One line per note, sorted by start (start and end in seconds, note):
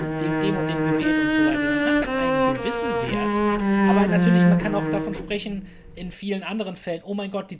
0.00 1.01 D#3
1.01 1.53 D#4
1.53 2.05 D4
2.05 2.55 C4
2.55 3.07 A#3
3.10 3.59 G#3
3.59 4.07 G3
4.07 4.58 F3
4.62 5.13 D#3